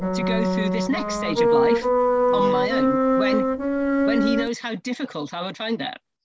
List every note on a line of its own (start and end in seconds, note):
0.00 0.90 F#3
0.90 1.34 G#3
1.34 1.79 A#3
1.81 2.68 B3
2.68 3.57 C4
3.57 4.47 C#4